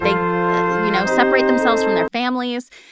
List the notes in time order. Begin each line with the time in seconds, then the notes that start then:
0.00 F3 F4 A4 C5
1.04 C4 D#4 G4
1.59 A4